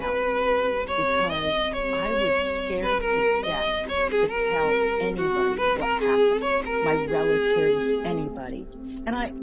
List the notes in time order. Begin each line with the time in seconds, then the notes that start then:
0.00 B4
0.87 C#5
1.30 D#5
1.73 C#5
2.82 B4
3.00 A#4
3.42 D#5
3.88 C#5
4.11 G#4
4.28 A#4
5.17 F#4
5.57 B4
5.81 A#4
6.00 G#4
6.41 C#5
6.65 A#4
7.07 G#4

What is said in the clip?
else. Because I was scared to death to tell anybody what happened, my relatives, anybody. And I,